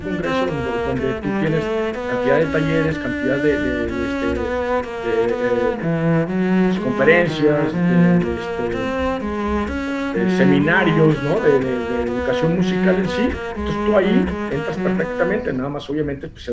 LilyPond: \new Staff \with { instrumentName = "cello" } { \time 4/4 \tempo 4 = 124 d'8 c'8 ais4 a8 g8 a4 | b4 cis'4 d'2 | cis'4 b4 ais4 b4 | e4 fis4 gis4 dis4 |
f4 ais4 c'4 gis4 | cis'4 fis4 gis4 cis'8 b8 | ais4 b4 fis4 b8 ais8 | gis4 fis8 gis8 ais8 fis8 b4 | }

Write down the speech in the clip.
congreso, donde, tú tienes cantidad de talleres, cantidad de, de este, de pues, conferencias, de, este, de seminarios, ¿no? De, de, educación musical en sí. Entonces tú ahí entras perfectamente, nada más obviamente pues, se